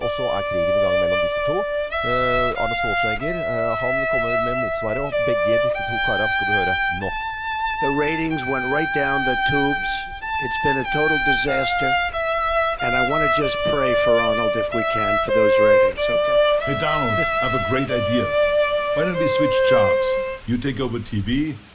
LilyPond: \new Staff \with { instrumentName = "violin" } { \time 4/4 \tempo 4 = 94 d''2. e''4 | f''4 e''2. | d''4 g''2 a''4~ | a''4 g''2. |
a''4 g''4 f''4 e''4 | f''8 e''8 d''2 e''4 | c''4 d''4 e''2 | d''2 c''2 | }